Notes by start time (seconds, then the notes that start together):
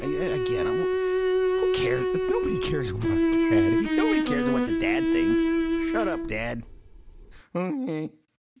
0.00 F#4
3.03 E4
3.84 D#4
4.25 B3
4.67 E4